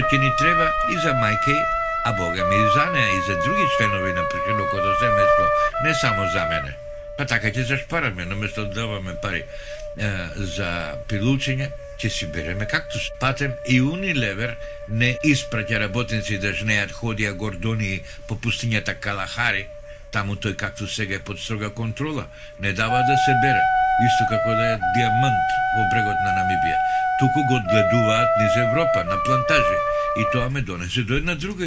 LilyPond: \new Staff \with { instrumentName = "flute" } { \time 4/4 \tempo 4 = 63 dis''4 e''4. d''8 cis''4~ | cis''4 d''4 e''4 d''4~ | d''1~ | d''1~ |
d''1~ | d''1 | fis''4. e''8 fis''2~ | fis''4 e''4. d''4. | }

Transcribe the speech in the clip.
ќе ни треба и за мајке, а Бога ми и за неа и за други членови на причинокото семејство, не само за мене. Па така ќе зашпараме, наместо да даваме пари е, за пилучење, ќе си береме както спатем и Унилевер не испраќа работници да жнеат ходија гордони по пустињата Калахари, таму тој както сега е под строга контрола, не дава да се бере. исто како да е диамант во брегот на Намибија. Туку го одгледуваат низ Европа, на плантажи. И тоа ме донесе до една друга